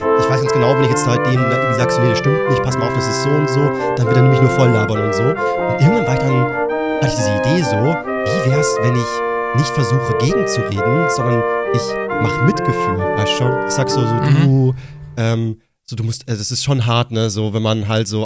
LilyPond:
<<
  \new Staff \with { instrumentName = "trumpet" } { \time 4/4 \tempo 4 = 134 a'4 c''4. d''8 e''4 | d''2 c''2~ | c''4 f''2 e''4 | f''2. g''4 |
gis''4 g''8 f''8 dis''4 f''8 dis''8 | d''2. dis''4 | f''4 d''4. dis''8 f''4 | c''4 d''4 ais'4 a'4 | }
  \new Staff \with { instrumentName = "horn" } { \time 4/4 e'4 a'4. b'8 c''4~ | c''4 b'4 g'2~ | g'4 f'8 g'8 a'4 ais'4 | c''4 ais'2. |
c''4 d''4 c''2 | ais'1 | c''4 ais'2. | a'2~ a'8 g'4 fis'8 | }
  \new Staff \with { instrumentName = "trombone" } { \time 4/4 c'4 e'4 f'4 g'4 | a'4 g'8 f'8 e'2~ | e'8 d'8 c'2 g'4 | f'8 dis'8 d'8 dis'8 f'8 d'8 dis'4~ |
dis'4 d'4 g'4 f'4~ | f'2. g'4 | f'2 g'4 f'4~ | f'4 d'2. | }
  \new Staff \with { instrumentName = "tuba" } { \time 4/4 a2 d4 c4 | f4 g4 c2 | c'8 ais8 a4 f4 g4 | a8 f8 ais8 c'8 d'8 ais8 dis'8 d'8 |
c'4 b4 c'8 ais8 a4 | ais2~ ais8 a8 g4 | a4 ais4 g4 d8 dis8 | f4 fis4 g4 d4 | }
>>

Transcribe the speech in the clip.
ich weiß ganz genau, wenn ich jetzt da dem irgendwie sag, so, nee, das stimmt nicht, pass mal auf, das ist so und so, dann wird er nämlich nur voll labern und so. Und irgendwann war ich dann, hatte ich diese Idee so, wie wär's, wenn ich nicht versuche, gegenzureden, sondern ich mach Mitgefühl, weißt schon? Ich sag so, so du, ähm, so du musst, äh, das ist schon hart, ne, so wenn man halt so